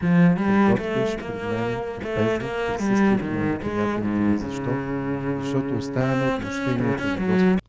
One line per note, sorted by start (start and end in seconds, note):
0.01 0.37 F3
0.37 0.77 G3
0.78 1.18 A3
1.21 2.01 A#3
2.03 2.41 A3
2.41 2.79 A#3
2.79 3.19 G3
3.21 3.61 D#3
3.62 4.01 G#3
4.01 4.40 G#2
4.40 6.00 C#3
6.00 6.40 C4
6.42 6.79 C#4
6.79 6.98 C#3
6.98 7.18 C#4
7.18 7.58 F#3